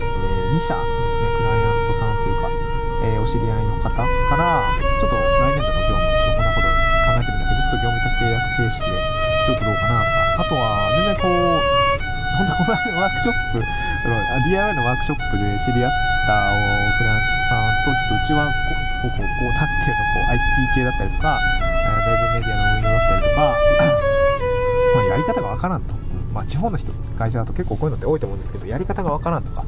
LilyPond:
\new Staff \with { instrumentName = "violin" } { \time 4/4 \tempo 4 = 75 ais'1~ | ais'4 b'4 cis''4 dis''4 | e''4 fis''2 dis''4 | e''4 dis''4 cis''4 fis''4~ |
fis''4 gis''2 fis''4~ | fis''1 | gis''2~ gis''8 fis''8 e''4 | fis''8 e''8 d''4 cis''8 b'4. | }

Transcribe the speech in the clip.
えー、2社ですねクライアントさんというか、えー、お知り合いの方からちょっと来年度の業務ちょっとこんなこと考えてるんだけどちょっと業務委託契約形式でちょっとどうかなとかあとは全然こう本当この間ワークショップ その DIY のワークショップで知り合っ たクライアントさんとちょっとうちはこ うこうこうなんていうのこう IT 系だったりとか、えー、ウェブメディアの運用だったりとかまやり方がわからんと、まあ、地方の人会社だと結構こういうのって多いと思うんですけどやり方がわからんとか